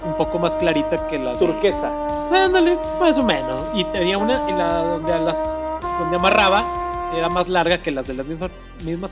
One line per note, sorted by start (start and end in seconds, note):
0.00 1.67 D#4
1.67 2.50 D4
2.50 4.16 D#4
4.18 5.00 D4
5.00 5.81 D#4
5.81 7.48 F4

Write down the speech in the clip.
un poco más clarita que la turquesa. Ándale, más o menos. Y tenía una, y la donde, las, donde amarraba era más larga que las de las mismas,